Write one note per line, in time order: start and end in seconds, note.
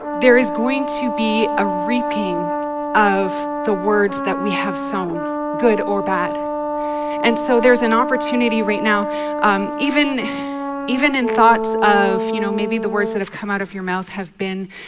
0.00 4.06 D4
4.06 5.08 C#4
5.09 10.17 D4
10.17 11.18 C#4
11.18 13.22 A3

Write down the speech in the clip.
there is going to be a reaping of the words that we have sown, good or bad. And so there's an opportunity right now, um, even even in thoughts of, you know, maybe the words that have come out of your mouth have been